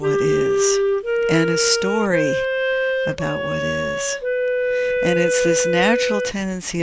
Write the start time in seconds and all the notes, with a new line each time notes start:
0.00 G4
1.02 A#4
2.09 C5
3.17 C#5
4.21 B4